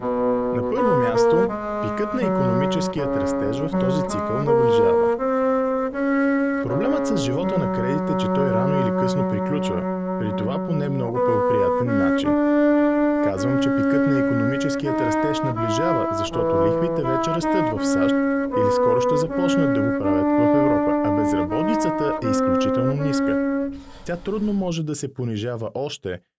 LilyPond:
\new Staff \with { instrumentName = "bassoon" } { \time 4/4 \tempo 4 = 81 b,4 b8 ais8 gis4 fis4 | cis4 fis8 gis8 ais4 c'4 | cis'4 cis4 fis2~ | fis2. b4 |
cis'8 d'4. cis'2 | dis'4 e'4 e4 e'8 dis'8 | cis'4 b4 cis'4 d'4~ | d'4 dis'4 c'4 cis'4 | }